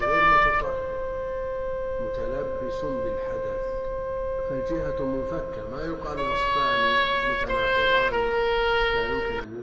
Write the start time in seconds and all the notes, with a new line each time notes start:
0.00 D5
0.63 C5
6.16 C#5
7.48 C5
8.11 A#4